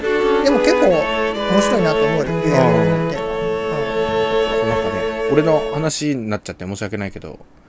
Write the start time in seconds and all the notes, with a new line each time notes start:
0.00 D4 F#4 A4
0.22 C#4
0.46 B3 G#4 B4
0.90 A3 E4 A4 C#5
1.34 G#3 B4 D5
1.76 A3 A4 C#5
2.25 E3 G#4 B4
3.13 A3 A4 C#5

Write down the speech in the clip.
でも結構面白いなと思うよゆうやのうんテーマうん僕は。そうなんかね俺の話になっちゃって申し訳ないけど